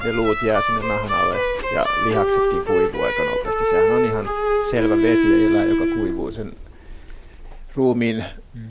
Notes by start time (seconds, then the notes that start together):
0.00 F5
0.24 E5
0.54 D5
0.81 C5
1.08 D5
1.33 B4
1.62 C5
1.84 D5
2.13 G4
2.66 A4
2.93 B4
3.44 A4
4.24 G#4
4.76 E4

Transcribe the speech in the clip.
Ne luut jää sinne nahan alle ja lihaksetkin kuivuu aika nopeasti. Sehän on ihan selvä vesieläin, joka kuivuu sen ruumiin mm.